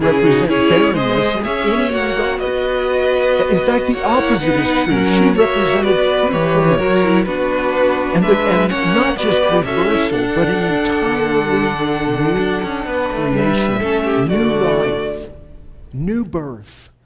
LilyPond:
<<
  \new Staff \with { instrumentName = "violin" } { \time 4/4 \tempo 4 = 126 gis'4 cis''4 dis''4 e''4 | fis''4 dis''2.~ | dis''16 fis''2. e''8.~ | e''16 d''4 cis''2 b'8.~ |
b'4~ b'16 e''4 fis''4 d''8.~ | d''16 e''4 fis''2~ fis''8.~ | fis''1 | e''2 d''2 | }
  \new Staff \with { instrumentName = "violin" } { \time 4/4 e'8 fis'8 gis'4 c''4 cis''4~ | cis''4 b'2.~ | b'16 cis''4 b'4 ais'4 cis''8.~ | cis''16 b'2 ais'4 fis'8.~ |
fis'4~ fis'16 b'4 cis''4 b'8.~ | b'16 a'2.~ a'8.~ | a'2. b'4~ | b'4 a'8 g'8 fis'2 | }
  \new Staff \with { instrumentName = "viola" } { \time 4/4 cis'8 dis'8 e'4 gis'2 | fis'1~ | fis'8. e'8 dis'4 cis'4 fis'8.~ | fis'4~ fis'16 g'4 fis'8 e'8 d'8.~ |
d'2~ d'16 cis'4 fis'8 g'16~ | g'16 fis'8 e'8 d'2~ d'8.~ | d'1~ | d'4 cis'4 a2 | }
  \new Staff \with { instrumentName = "cello" } { \time 4/4 cis4 cis'4 gis4 cis'4 | ais4 b2.~ | b16 ais4 b4 fis4 ais8.~ | ais16 b4 e4 fis4 b8.~ |
b4~ b16 gis4 ais4 b8.~ | b16 cis'4 d'2 d8.~ | d2 d'8 cis'8 b8 a8 | g4 a4 d2 | }
>>